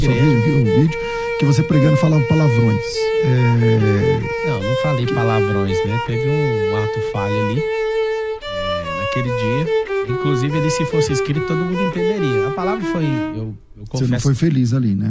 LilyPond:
\new Staff \with { instrumentName = "violin" } { \time 4/4 \tempo 4 = 143 ais'4. a'8 ais'2 | c''4 ais'2 a'4 | ais'8 a'8 g'8 a'8 ais'4 c''4 | g'4. a'8 ais'8 a'4.~ |
a'4 b'4 a'2 | d''4 cis''4 b'4 a'8 g'8 | fis'4 b'4 a'8 g'8 fis'4 | b'8 a'8 g'4 fis'8 e'8 dis'4 | }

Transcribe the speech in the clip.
só vi o, o vídeo, que você pregando falava palavrões. É, Não, não falei palavrões, né? Teve um ato falho ali é, naquele dia. Inclusive, ali, se fosse escrito, todo mundo entenderia. A palavra foi. Eu, eu você confesso. não foi feliz ali, né?